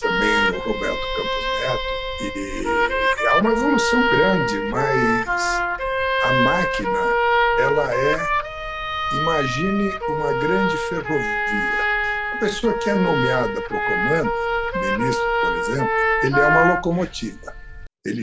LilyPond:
\new Staff \with { instrumentName = "oboe" } { \time 4/4 \tempo 4 = 114 ais'4 c''2.~ | c''4 ais'8 c''8 d''8 ais'4.~ | ais'4 a'4 f'4 c''4~ | c''4 ais'2 c''8 d''8 |
dis''2. ais'4~ | ais'4 gis'2. | ais'2 gis'4 ais'4 | c''8 ais'4. a'4 f'4 | }